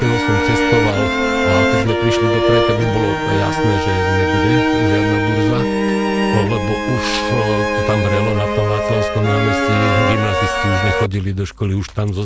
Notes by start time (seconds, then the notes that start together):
0.00 A#3 D4 A#4 F#5
0.92 A3 C4 C5 F5
1.84 A#3 F4 A#4 D5
2.76 D#3 D#4 G5
3.72 D#4
5.53 G3 A#5
6.47 G#3 C5 G#5
8.34 G#4 D#5
9.23 C#4 C#5 F5
9.72 C4
10.16 A#3 A#4 F#5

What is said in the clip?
som cestoval a keď sme prišli do Prahy, tak už bolo jasné, že nebude žiadna burza lebo už to tam vrelo na tom Václavskom námestí, gymnazisti už nechodili do školy, už tam so